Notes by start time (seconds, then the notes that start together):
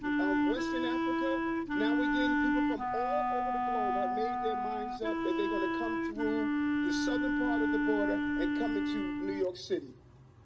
0.00 D4
0.55 E4
1.67 D4
2.77 B3
5.02 E4
6.15 D4